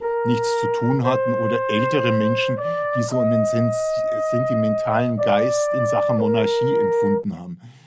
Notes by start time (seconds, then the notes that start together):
0.00 A#4
1.03 C5
2.57 D5
3.11 D#5
5.17 D5
6.19 A#4